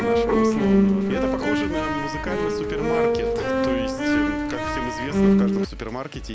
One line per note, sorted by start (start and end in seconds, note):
0.00 0.28 A#3
0.31 0.57 A3
0.57 1.12 G3
1.12 1.40 C4
1.42 1.70 D4
1.70 2.26 D#4
2.26 2.81 G#3
2.81 3.38 A#3
3.41 3.98 C4
3.98 4.53 D4
4.53 5.10 D#4
5.10 5.64 G3